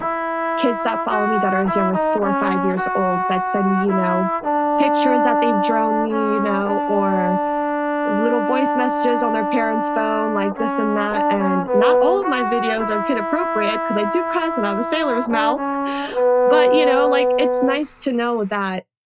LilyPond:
\new Staff \with { instrumentName = "trombone" } { \time 4/4 \tempo 4 = 108 e'2 fis'4 e'8 dis'8 | cis'4 fis'2 e'4 | d'2. cis'4 | d'1~ |
d'2. cis'4 | d'8 cis'8 b4 fis'4 e'4~ | e'2.~ e'8 d'8 | cis'4 b2. | }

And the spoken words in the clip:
kids that follow me that are as young as 4 or 5 years old that send me you know pictures that they've drawn me, you know, or little voice messages on their parents' phone, like this and that. And not all of my videos are kid appropriate because I do cuss and I have a sailor's mouth. But, you know, like it's nice to know that